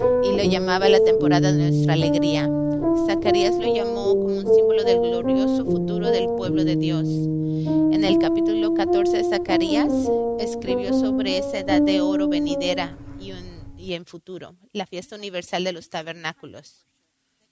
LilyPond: \new Staff \with { instrumentName = "tuba" } { \time 4/4 \tempo 4 = 149 b4 fis4 a4 d4~ | d4 d'2 e'4 | f'4 ais4 g4 a4 | ais4 c'4 f4 ais4 |
dis2. dis'4 | e'2 f'4. e'8 | d'8 c'8 ais4. b8 c'4 | cis'4 d'2 cis'4 | }